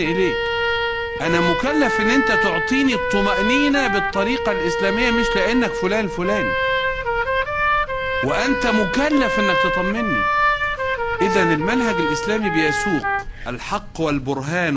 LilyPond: \new Staff \with { instrumentName = "oboe" } { \time 4/4 \tempo 4 = 145 ais'2. b'4 | a'2. b'4~ | b'4 g'4 ais'2~ | ais'2. c''4~ |
c''4 ais'8 c''8 d''4 c''4 | b'2 c''2 | d''2 c''8 ais'8 a'4 | ais'2 gis'4. g'8 | }